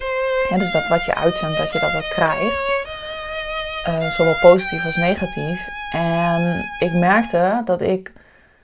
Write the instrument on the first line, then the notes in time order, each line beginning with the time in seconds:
violin
0.00 C5
0.56 F5
1.15 D#5
1.71 F5
1.99 D#5
2.29 C#5
2.85 D#5
4.00 F5
4.58 G5
5.16 G#5